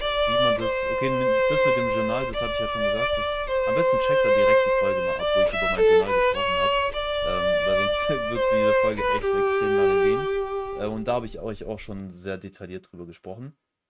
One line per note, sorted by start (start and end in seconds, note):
0.00 0.58 D5
0.60 2.33 C5
2.33 3.47 D5
3.47 5.19 C5
5.19 5.48 D5
5.52 5.76 E5
5.76 6.05 A4
6.06 6.34 B4
6.34 6.92 C#5
6.93 8.34 D5
8.34 8.92 C5
8.97 9.21 B4
9.21 10.94 G4